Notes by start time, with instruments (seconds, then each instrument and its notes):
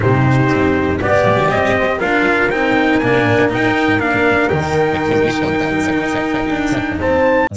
0.00 double bass C3, cello D#4, horn G4, trumpet C5
0.48 double bass C4
1.00 double bass B3, cello G4, horn D5, trumpet D5
1.50 double bass C4, trumpet D#5
1.78 horn C5
1.98 double bass D4, cello F4, horn A#4, trumpet F5
2.50 double bass C4, cello D#4, trumpet G5
2.99 double bass A#3, cello D4, trumpet G#5
3.49 cello D#4, double bass D#4, trumpet G5
4.00 double bass A#3, cello D4, trumpet F5
4.48 double bass D#3, cello D#4, trumpet G5
6.01 double bass D#4
6.49 double bass D4
6.99 double bass C4, horn C5, trumpet A5